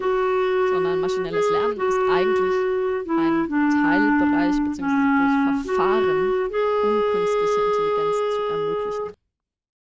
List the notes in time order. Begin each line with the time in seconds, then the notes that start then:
0.00 F#4
1.30 G#4
1.76 F#4
3.05 E4
3.48 D4
4.77 C#4
5.65 F#4
6.50 G#4